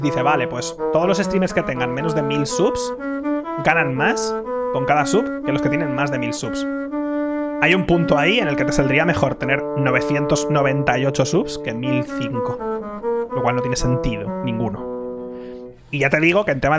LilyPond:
\new Staff \with { instrumentName = "bassoon" } { \time 4/4 \tempo 4 = 122 e4. dis8 e8 fis8 gis8 e8 | a4 b4 cis'8 d'8 e'8 e8 | a4 b4 cis'4 d'4~ | d'4 cis'4 d'2 |
cis'4 d'2 d4~ | d1 | d'8 cis'8 b8 a8 gis8 ais8 b4 | e4 fis4 b,2 | }